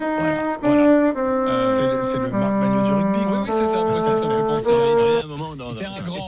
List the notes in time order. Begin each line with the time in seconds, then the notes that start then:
0.00 D#4
0.62 D4
1.14 C4
2.31 G3
3.46 A3
4.64 A#3